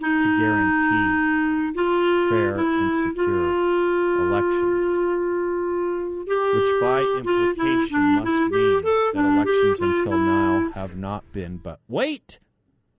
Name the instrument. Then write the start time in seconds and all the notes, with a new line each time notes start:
clarinet
0.00 D#4
1.74 F4
2.54 E4
3.14 F4
6.27 G4
7.24 F4
7.56 E4
7.90 D4
8.22 E4
8.50 G4
8.82 A4
9.13 D4
9.44 G4
9.78 F4
10.07 E4